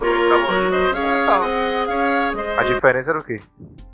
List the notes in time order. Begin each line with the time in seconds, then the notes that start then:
0.00 A#3 F4 A#4 C#5
0.45 F#3 F#4
0.70 C5 D#5
0.90 C#4 G#4 C#5 F5
1.38 C4 D#5 F#5
1.86 C#4 C#5 F5
2.33 G#3 C5 D#5
2.58 F#4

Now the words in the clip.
também entravam ali e eles conversavam. A diferença era o quê?